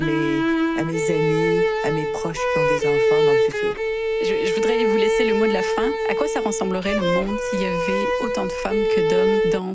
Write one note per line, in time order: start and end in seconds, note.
0.00 0.92 E4
0.92 2.33 A4
2.35 2.80 B4
2.80 3.50 A4
3.52 3.75 G#4
3.76 6.81 A4
6.83 7.00 D5
7.00 7.24 C5
7.27 8.67 B4
8.68 9.59 A4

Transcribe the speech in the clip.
mes, à mes amis, à mes proches qui ont des enfants dans le futur. Je, je, voudrais vous laisser le mot de la fin. À quoi ça ressemblerait le monde s'il y avait autant de femmes que d'hommes dans